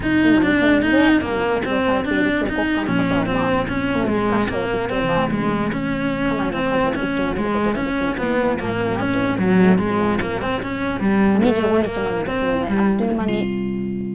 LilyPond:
\new Staff \with { instrumentName = "cello" } { \time 4/4 \tempo 4 = 147 dis'4 d'4 dis'4 ais4 | c'4 d'4 dis'4 cis'4 | c'4 cis'4 gis4 ais4 | c'4 gis4 cis'2 |
c'4 cis'4 gis4 cis'4 | b4 ais4 cis'4 fis4 | gis4 ais8 c'8 cis'4 g4 | a4 ais4 c'4 g4 | }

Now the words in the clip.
今日本であの活動されている彫刻家の方を、まあ、この2箇所行けば かなりの数を一気に見ることができるのではないかなというふうに思います。まあ、25日までですのであっという間に